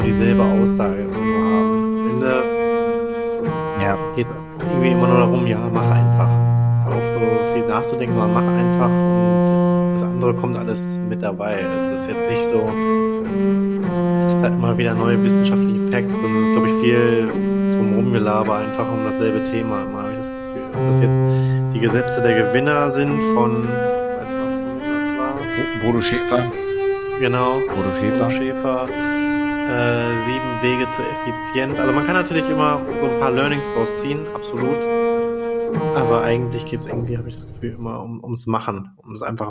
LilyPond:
\new Staff \with { instrumentName = "double bass" } { \time 4/4 \tempo 4 = 52 g4 a4 ais4 dis4 | f4 ais,4 ais4 f4~ | f2 c'8 ais8 a8 g8 | f4 g4 a4 g4 |
c'2 c4 b4 | a8 b8 c'8 d'8 e'8 f'8 g'4 | c'4 d'4 dis'4. d'8 | c'8 ais8 gis4 ais4 dis4 | }